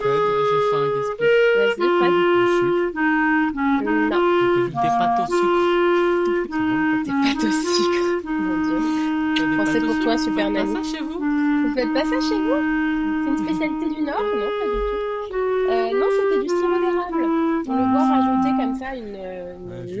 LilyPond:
\new Staff \with { instrumentName = "clarinet" } { \time 4/4 \tempo 4 = 102 gis'2 ais'4 f'4~ | f'4 dis'4 cis'8 dis'8 f'4 | ais4 f'2 dis'4 | cis'8 dis'8 f'4 dis'2~ |
dis'2. d'4 | dis'1 | gis'2 fis'4 g'4 | f'4 e'4 c'2 | }